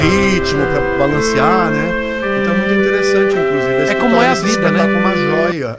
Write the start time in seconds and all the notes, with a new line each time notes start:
0.00 C4 E4 G4 C5
0.55 B3
1.11 A3 A4
1.66 C5
2.21 G3 G4 D5
2.77 B4
3.31 C4 C5 E5
4.42 G3 B4 D5
5.01 F4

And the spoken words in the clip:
ritmo, É. para balancear, né? Então é muito interessante, inclusive. Esse É que como torna é a esse vida, né? espetáculo uma joia.